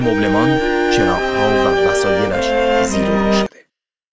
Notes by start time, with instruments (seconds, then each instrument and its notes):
0.00 viola D#4, cello D#4, violin A#4 G5
0.57 cello D4, viola F4
1.16 cello C4, viola G4, violin D#5
1.74 cello A#3, violin D5
2.31 cello A3, viola C4, violin C5 F5
2.88 cello G3, violin A#4 D#5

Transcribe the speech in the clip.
مبلمان، چراغها و وسایلش زیر و رو شده.